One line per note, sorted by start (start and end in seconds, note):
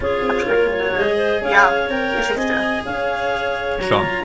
0.00 0.21 C#4
0.00 0.94 F4
0.00 0.45 G#4
0.00 0.96 C#5
0.21 0.45 C4
0.45 0.93 A#3
0.45 0.69 A#4
0.71 1.17 C#5
0.95 1.41 G#3
0.95 1.89 G#4
0.95 1.43 D#5
1.17 1.40 C5
1.41 1.88 C#4
1.41 2.35 C#5
1.41 1.90 F5
1.88 2.12 C4
1.88 2.37 A#4
1.88 2.37 G5
2.15 2.35 A#3
2.35 2.82 C4
2.35 3.79 G#4
2.35 2.82 D#5
2.35 2.84 G#5
2.84 3.78 C#4
2.84 4.24 C#5
2.84 3.79 F5
3.78 4.24 F#3
3.78 4.00 F#4
3.78 4.24 A#5
4.00 4.24 F4